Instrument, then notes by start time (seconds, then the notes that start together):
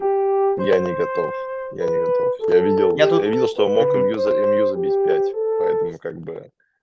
horn
0.00 G4
0.58 C5
1.78 B4
2.39 A4
2.98 G4
3.24 A4
3.56 B4
4.15 C5
4.74 G4
5.33 A4